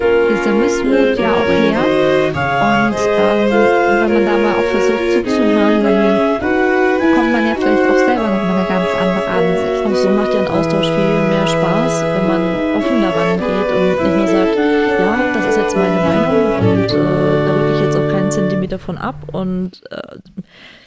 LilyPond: <<
  \new Staff \with { instrumentName = "clarinet" } { \time 4/4 \tempo 4 = 103 ais'4. c''8 cis''4 dis''4 | f''4 dis''4 f''4 cis''4~ | cis''4 dis''4 e''4 fis''4 | gis''4 fis''4 e''2~ |
e''4 dis''4 e''2~ | e''2. d''4 | e''4 fis''2 e''4~ | e''8 d''2.~ d''8 | }
  \new Staff \with { instrumentName = "violin" } { \time 4/4 f'2 ais'4 c''4 | cis''4 c''2 ais'4~ | ais'4 gis'2 b'4~ | b'4 c''4 cis''2~ |
cis''4 b'2.~ | b'2 cis''4 b'4~ | b'8 a'4. b'2~ | b'8 a'16 g'16 fis'2. | }
  \new Staff \with { instrumentName = "viola" } { \time 4/4 cis'4. c'8 ais8 cis'8 fis'4 | gis'2 f'2 | fis'8 f'8 dis'4 cis'4 fis'4 | e'4 fis'4 gis'2 |
fis'2 gis'2~ | gis'2 e'8 a'8 gis'8 fis'8 | e'4 d'2~ d'8 cis'16 b16 | cis'4 a2. | }
  \new Staff \with { instrumentName = "tuba" } { \time 4/4 ais4. gis8 fis8 f8 dis4 | cis4 gis4 a4 ais4~ | ais4 c'4 cis'4 dis'4 | e'4 dis'4 cis'2 |
ais4 b4 e2~ | e4 e'8 dis'8 cis'4 b4 | cis'4 d'8 cis'8 b8 a8 g8 e8 | a8 a,8 d2. | }
>>